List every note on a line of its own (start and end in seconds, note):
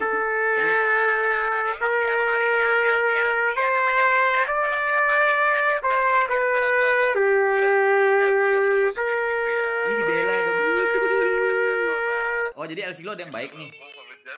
0.00 1.77 A4
1.80 3.56 A#4
3.56 4.45 C5
4.47 5.81 D5
5.82 6.27 C5
6.29 7.15 B4
7.15 8.94 G4
8.96 12.52 A#4